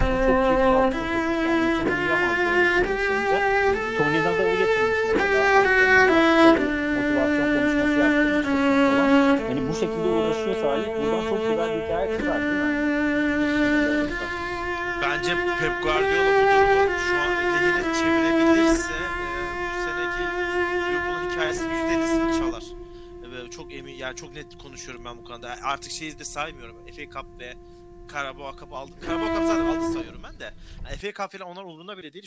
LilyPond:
\new Staff \with { instrumentName = "cello" } { \time 4/4 \tempo 4 = 64 c'4 e'4 f'4 g'4 | a'4. g'8 fis'8 e'8 d'4~ | d'4 cis'4 a2~ | a4 d'2 f'4~ |
f'4 g'4 f'4 e'4 | f'2. e'4 | f'1~ | f'2. e'4 | }